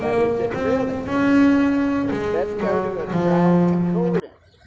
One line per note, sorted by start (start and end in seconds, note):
0.00 0.52 A#3
0.54 1.06 C4
1.06 2.09 C#4
2.10 2.60 G#3
2.60 3.11 F#3
3.12 4.16 F3